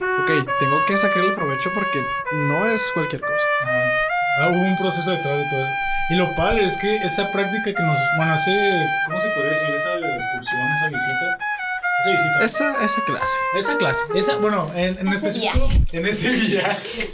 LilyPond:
\new Staff \with { instrumentName = "trumpet" } { \time 4/4 \tempo 4 = 132 fis'4 cis''4 d''4 cis''4~ | cis''4 b'2 d''4 | dis''4 f''4 g''2~ | g''1~ |
g''4 f''4 g''2 | dis''2 f''8 fis''8 gis''4 | fis''4 gis''8 fis''8 f''4. dis''8 | cis''4 c''4 ais'4 gis'4 | }